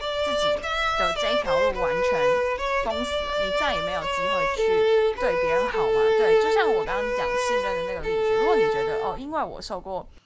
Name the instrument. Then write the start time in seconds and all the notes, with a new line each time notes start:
violin
0.00 D5
0.63 E5
1.15 D5
1.44 C5
1.74 B4
2.57 C#5
2.90 D5
4.01 C#5
4.57 A4
5.16 B4
5.71 A4
6.86 B4
8.03 A4